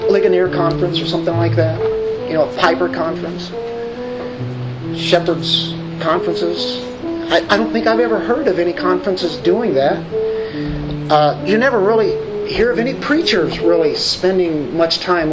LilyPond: \new Staff \with { instrumentName = "tuba" } { \time 4/4 \tempo 4 = 137 a4 d4 e4 a,4 | a4 b4 c'4 f4 | ais4 b4 b,4 e4~ | e2 gis4 b4 |
e'4 dis'4 e'4 cis'4 | d'8 cis'8 b8 a8 g8 e8 a4 | d2 d'8 cis'8 b8 a8 | gis8 fis8 e8 fis8 gis8 e8 a4 | }